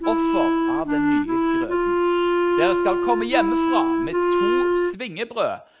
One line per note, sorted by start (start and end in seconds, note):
0.00 0.82 E4
0.83 1.24 D4
1.25 1.66 E4
1.67 3.28 F4
3.28 4.09 E4
4.09 4.92 F4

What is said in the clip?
offer av den nye grøden. Dere skal komme hjemmefra med to svingebrød